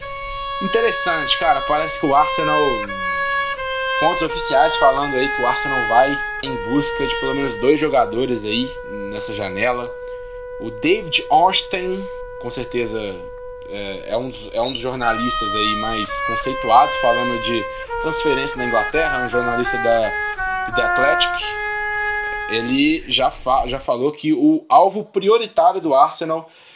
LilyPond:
\new Staff \with { instrumentName = "oboe" } { \time 4/4 \tempo 4 = 84 cis''2. c''4 | cis''4 c''4 ais'4 gis'4~ | gis'4 ais'2 b'4~ | b'1~ |
b'1~ | b'4 dis''4. cis''8 c''4~ | c''4 ais'4 gis'8 fis'8 f'8 g'8 | gis'8 fis'8 f'4 gis'2 | }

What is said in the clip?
Interessante, cara. Parece que o Arsenal. Fontes oficiais falando aí que o Arsenal vai em busca de pelo menos dois jogadores aí nessa janela. O David Ornstein, com certeza é, é, um dos, é um dos jornalistas aí mais conceituados falando de transferência na Inglaterra, um jornalista da, do The Athletic, ele já, fa já falou que o alvo prioritário do Arsenal